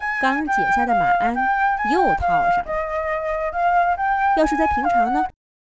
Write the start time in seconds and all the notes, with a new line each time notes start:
0.00 G#5
0.46 G5
0.87 F5
1.34 G5
1.77 G#5
1.97 G5
2.20 F5
2.65 D#5
3.52 F5
3.96 G5
4.41 G#5
4.84 F5
5.05 F#5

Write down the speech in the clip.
刚解下的马鞍又套上了。要是在平常呢，